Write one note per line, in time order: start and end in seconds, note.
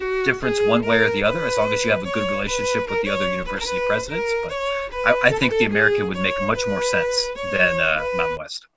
0.00 0.41 F#4
0.42 0.82 G#4
0.82 1.23 A#4
1.24 2.03 B4
2.03 2.44 C#5
2.47 2.87 B4
2.87 3.04 A#4
3.04 3.45 C#5
3.46 3.56 B4
3.60 3.65 A#4
3.60 4.06 B4
4.09 4.49 A#4
4.49 4.89 C#5
4.91 5.29 B4
5.29 5.39 A4
5.40 5.49 B4
5.49 5.70 A4
5.71 6.12 G#4
6.14 6.53 C#5
6.53 7.35 B4
7.35 7.96 C#5
7.98 8.37 B4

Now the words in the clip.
difference one way or the other, as long as you have a good relationship with the other university presidents. But I, I think the American would make much more sense than uh, Mountain West.